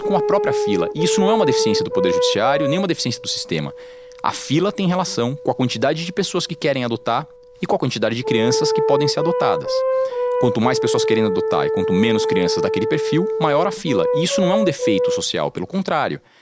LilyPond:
\new Staff \with { instrumentName = "horn" } { \time 4/4 \tempo 4 = 126 gis'2 a'2 | b'4 cis''4 b'2~ | b'1~ | b'1~ |
b'4~ b'16 a'2 b'8.~ | b'16 c''4 b'4 a'4.~ a'16~ | a'1~ | a'4 b'4 cis''4 b'4 | }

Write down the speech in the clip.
com a própria fila. E isso não é uma deficiência do Poder Judiciário, nem uma deficiência do sistema. A fila tem relação com a quantidade de pessoas que querem adotar e com a quantidade de crianças que podem ser adotadas. Quanto mais pessoas querem adotar e quanto menos crianças daquele perfil, maior a fila. E isso não é um defeito social, pelo contrário.